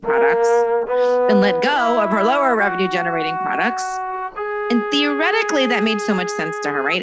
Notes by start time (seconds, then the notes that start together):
0.03 A#3
0.87 B3
1.74 E4
2.58 F#4
4.36 G#4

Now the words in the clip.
products and let go of her lower revenue generating products. And theoretically, that made so much sense to her, right?